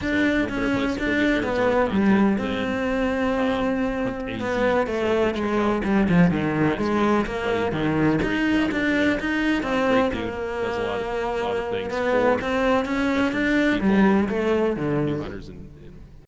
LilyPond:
\new Staff \with { instrumentName = "cello" } { \time 4/4 \tempo 4 = 126 d'4 cis'4 d'4 b4 | g4 c'2.~ | c'4~ c'16 b4 a4 gis8.~ | gis16 g8 f8 dis4 gis4 ais8.~ |
ais16 dis4 dis'4 d'4 dis'8.~ | dis'16 c'4 ais2~ ais8.~ | ais4 b4 c'4 cis'4 | d'4 g4 a4 d4 | }